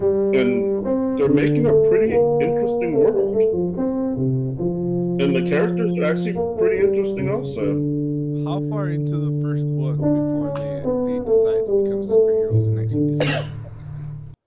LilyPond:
\new Staff \with { instrumentName = "tuba" } { \time 4/4 \tempo 4 = 144 g2 c'4 d4 | a4 ais2 a8 g8 | a8 f8 c'4 c4 f4~ | f2.~ f16 ais8 a16~ |
a16 g4 cis4 d4.~ d16~ | d1 | d'4 cis'4 b4 a4 | g4 a4 a,4 d4 | }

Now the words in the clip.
And they're making a pretty interesting world. And the characters are actually pretty interesting, also. How far into the first book before they they decide to become superheroes and actually do something interesting?